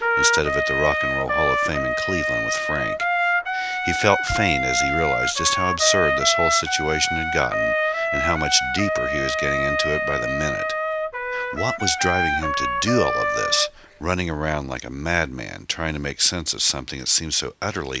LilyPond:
\new Staff \with { instrumentName = "trumpet" } { \time 4/4 \tempo 4 = 140 ais'4 dis''2 d''4 | dis''2. f''4 | fis''2 f''2~ | f''8 cis''4 dis''4 e''4 fis''8~ |
fis''4. dis''4 e''4 fis''8~ | fis''8 dis''2.~ dis''8~ | dis''2 b'4 e''8 fis''8 | g''4 cis''4 d''2 | }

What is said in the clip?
instead of at the Rock and Roll Hall of Fame in Cleveland with Frank. He felt faint as he realized just how absurd this whole situation had gotten and how much deeper he was getting into it by the minute. What was driving him to do all of this? Running around like a madman trying to make sense of something that seemed so utterly